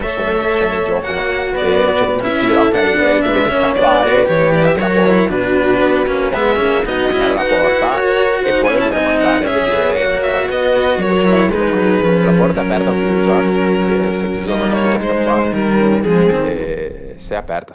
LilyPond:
<<
  \new Staff \with { instrumentName = "violin" } { \time 4/4 \tempo 4 = 116 e''2 fis''4 d''4~ | d''16 e''4 fis''4 e''4 d''8.~ | d''16 cis''8 d''16 e''16 cis''4 b'4.~ b'16~ | b'16 e''4 dis''4 fis''4 cis''8.~ |
cis''16 fis''8 gis''16 a''16 gis''8 fis''8 e''4 fis''8 e''16~ | e''16 dis''4 cis''4 b'4.~ b'16~ | b'16 ais'2.~ ais'8. | dis''8 cis''8 c''4 ais'4 gis'4 | }
  \new Staff \with { instrumentName = "horn" } { \time 4/4 cis''2. b'4~ | b'8. a'4 d''8 b'8 cis''4 b'16~ | b'4~ b'16 ais'4 fis'4.~ fis'16~ | fis'16 gis'4 fis'4 b'4 ais'8.~ |
ais'16 c''8 cis''8 dis''4 cis''4.~ cis''16~ | cis''16 b'4 ais'4 gis'4.~ gis'16~ | gis'16 fis'2.~ fis'8. | dis'2~ dis'8 cis'8 c'4 | }
  \new Staff \with { instrumentName = "cello" } { \time 4/4 a'2 fis'2~ | fis'16 e'4 d'4. cis'8 d'8 fis'16~ | fis'16 g'4 fis'8 e'8 d'4. cis'16~ | cis'16 b8 cis'8 dis'8 e'8 fis'4.~ fis'16~ |
fis'8. e'8 dis'4 gis'4 fis'8.~ | fis'4.~ fis'16 e'8 dis'4 cis'8.~ | cis'1 | ais4 gis4 g4 gis8 c'8 | }
  \new Staff \with { instrumentName = "cello" } { \time 4/4 a2 ais4 b4~ | b16 cis'4 d'8 b8 gis8 ais8 b8.~ | b16 e4 fis4 b,4 b8 ais16~ | ais16 gis8 ais8 b8 cis'8 dis'8 e'8 fis'8.~ |
fis'16 dis'8 cis'8 c'4 cis'8 b8 ais8.~ | ais16 b4 fis4 gis8 fis8 f8.~ | f16 fis2.~ fis8. | g4 gis4 dis4 f8 dis8 | }
>>